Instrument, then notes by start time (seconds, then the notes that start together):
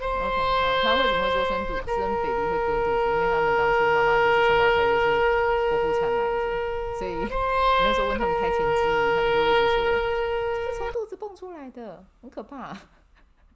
oboe
0.00 C5
1.87 A#4
7.30 C5
8.19 A#4